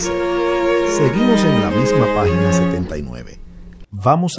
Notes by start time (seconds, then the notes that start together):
0.00 A#3 F4 A#4 C#5
0.85 G#3
1.12 G3 D#4 D#5
1.68 G#3 G#4 C5
2.26 F3 C#4 C#5